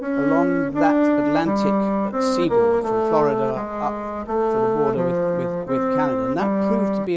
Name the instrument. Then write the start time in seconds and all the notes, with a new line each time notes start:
bassoon
0.00 C#4
0.73 D4
1.45 G3
2.11 C4
2.49 A#3
2.82 A3
3.55 G#3
4.26 A3
4.95 F3
5.66 C4
6.38 G3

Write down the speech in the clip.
along that Atlantic uh, seaboard from Florida up to the border with, with, with Canada. And that proved to be